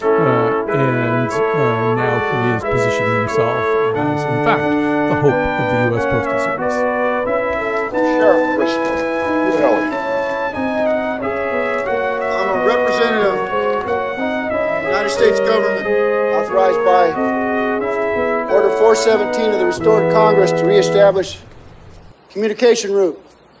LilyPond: <<
  \new Staff \with { instrumentName = "trumpet" } { \time 4/4 \tempo 4 = 91 a'4 b'4 cis''4 d''4 | e''4 cis''4 fis''2 | g''4 fis''8 e''8 d''4 e''4 | a''4 gis''2 a''4 |
gis''8 fis''8 e''4 fis''8 e''8 dis''4 | cis''4 fis''4 e''4 dis''4~ | dis''4 cis''4 dis''4 e''4 | fis''2 e''2 | }
  \new Staff \with { instrumentName = "horn" } { \time 4/4 e'2 a'2 | b'4 a'2. | b'4 cis''4 b'4. a'8 | b'2. cis''4 |
dis''4 cis''2 b'4 | ais'8 c''8 cis''8 dis''4 cis''4. | c''4 ais'4 a'16 gis'4.~ gis'16 | cis''4 b'8 a'8 gis'2 | }
  \new Staff \with { instrumentName = "trombone" } { \time 4/4 cis'4 e'2 fis'4 | e'2 d'2~ | d'4 cis'4 fis'4 e'4 | b4 e'2. |
dis'4 gis'4 fis'2~ | fis'4. dis'8 e'8 gis'8 ais'4 | gis'4. fis'4. e'4~ | e'4 dis'4 b2 | }
  \new Staff \with { instrumentName = "tuba" } { \time 4/4 a4 gis4 a4 gis8 fis8 | gis4 a4 d4 d'4 | b4 ais4 b4 cis'4 | dis'4 e'4 dis'4 cis'4 |
c'4 cis'8 b8 ais4 b4 | fis8 gis8 ais8 c'8 cis'4 g4 | gis4 ais4 c'4 cis'8 b8 | a4 b4 e2 | }
>>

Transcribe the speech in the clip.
uh, and uh, now he is positioning himself as, in fact, the hope of the U.S. Postal Service. Sheriff Briscoe, who the hell are you? I'm a representative of the United States government, authorized by Order 417 of the Restored Congress to reestablish communication route